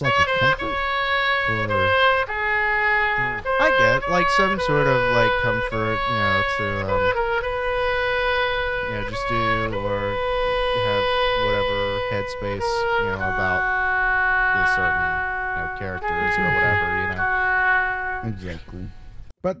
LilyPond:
\new Staff \with { instrumentName = "oboe" } { \time 4/4 \tempo 4 = 105 cis''8 c''8 cis''2 c''4 | gis'2 c''4 cis''4 | b'2 cis''2 | b'8 ais'8 b'2. |
cis''4 b'2.~ | b'2 ais'4 fis'4~ | fis'1 | gis'2 fis'2 | }